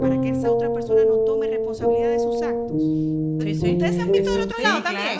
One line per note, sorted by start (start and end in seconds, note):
0.00 0.43 C4
0.43 0.88 A#3
0.88 1.79 A3
1.82 2.69 A#3
2.69 3.60 D#3
3.60 4.05 F3
4.05 4.51 G3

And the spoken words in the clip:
para que esa otra persona no tome responsabilidad de sus actos. Sí, sí. Ustedes se han visto Eso- del otro sí, lado también.